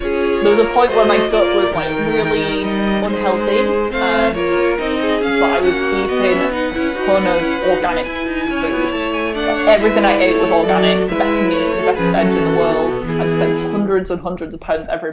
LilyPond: <<
  \new Staff \with { instrumentName = "violin" } { \time 4/4 \tempo 4 = 138 cis''2 dis''4 d''4 | g''2 dis''4 c''4~ | c''4 f''4 cis''4 dis''4 | f''4 fis''4 dis''8 e''8 fis''4~ |
fis''2~ fis''8 gis''4.~ | gis''8 a''8 gis''8 fis''4 e''8 d''8 cis''8~ | cis''8 d''4 e''4 cis''4 b'8 | a'2 gis'2 | }
  \new Staff \with { instrumentName = "violin" } { \time 4/4 gis'4 ais'4 c''4 ais'4~ | ais'2. gis'4~ | gis'4 c''4 ais'4. gis'8~ | gis'4 fis'2 b'4~ |
b'2.~ b'8 cis''8~ | cis''4. d''8 cis''8 b'4 a'8~ | a'4. b'4. a'8 gis'8 | fis'2 e'2 | }
  \new Staff \with { instrumentName = "viola" } { \time 4/4 f'2 fis'4 f'4 | dis'1~ | dis'4 c'4 f'4 dis'4 | cis'2 b8 cis'8 dis'8 e'8 |
fis'8 dis'8 e'8 fis'8 dis'8 e'4.~ | e'4. d'4 e'4.~ | e'8 fis'4 e'4. fis'8 cis'8~ | cis'4 b2. | }
  \new Staff \with { instrumentName = "cello" } { \time 4/4 cis'4 ais4 a4 ais4 | dis2 g4 gis4~ | gis4 a4 ais4 c'4 | cis'4 ais4 b4. cis'8 |
dis'8 b8 cis'8 dis'8 b8 e'8 dis'8 cis'8 | b8 a2 gis4 a8~ | a8 fis4 gis4 a4 f8 | fis8 e8 dis8 b,8 e2 | }
>>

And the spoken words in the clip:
there was a point where my gut was like really unhealthy, um, but I was eating a ton of organic food like everything I ate was organic, the best meat, the best veg in the world. I'd spend hundreds and hundreds of pounds every